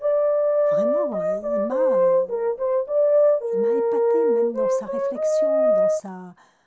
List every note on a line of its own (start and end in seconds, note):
0.00 1.12 D5
1.12 1.41 D#5
1.43 1.70 D5
1.70 2.27 C5
2.29 2.57 A#4
2.58 2.86 C5
2.87 3.40 D5
3.40 4.54 A#4
4.54 4.83 C5
4.85 5.14 C#5
5.14 6.00 D#5